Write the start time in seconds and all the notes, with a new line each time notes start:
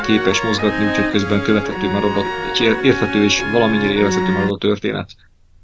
0.00 A#3 F#4 C#5 F#5
0.29 F4 A#5
0.57 C4 D#4 D#5 G#5
1.12 C#4 G#4 C#5 F5
1.70 F#3 F#4 A#5
1.97 G#3
2.27 A#3
2.58 B3
2.80 C#4 G#5
3.41 C#3 F4
3.94 F#3 F#4 A#5
4.22 F4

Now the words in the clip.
képes mozgatni, úgyhogy közben követhető marad, a, és érthető és valamennyire élvezhető marad a történet